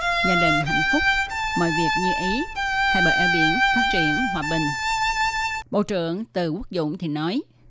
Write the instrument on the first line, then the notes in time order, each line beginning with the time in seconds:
violin
0.00 F5
0.65 G5
1.30 A5
2.55 G5
4.41 A5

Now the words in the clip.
gia đình hạnh phúc, mọi việc như ý, hai bờ eo biển phát triển hòa bình. Bộ trưởng Từ Quốc Dũng thì nói,